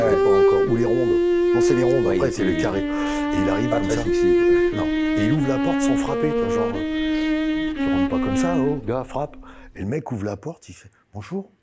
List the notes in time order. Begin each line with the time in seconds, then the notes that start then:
0.00 G4
0.67 F4
2.38 D#4
2.73 D4
4.04 F4
4.72 D#4
5.38 C#4
6.07 A#3
6.74 D#4
7.75 C#4
8.09 C4